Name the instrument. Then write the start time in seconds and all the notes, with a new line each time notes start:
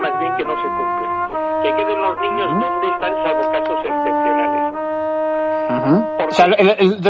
trombone
0.00 F#4
0.43 F4
1.32 D#4
2.16 F4
3.00 D#4
3.87 D4
4.73 D#4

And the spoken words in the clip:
más bien que no se cumplen. Que queden los niños donde están, salvo casos excepcionales. de